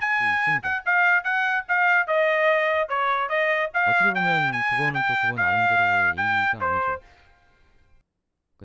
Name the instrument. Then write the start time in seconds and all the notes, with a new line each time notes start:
trumpet
0.00 G#5
0.62 F#5
0.85 F5
1.23 F#5
1.68 F5
2.07 D#5
2.88 C#5
3.29 D#5
3.74 F5
4.14 G5
4.52 G#5
4.94 G5
5.36 F5
6.16 G5
6.60 C5